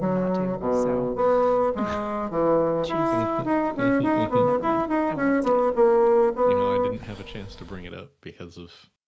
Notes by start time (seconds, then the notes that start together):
0.00 F#3
0.59 B2
1.15 B3
1.75 G#3
2.30 E3
2.88 E4
3.44 D#4
3.76 C#4
4.02 D#4
4.29 B3
4.62 E4
4.88 D#4
5.15 C#4
5.43 B3
5.75 A#3
6.35 B3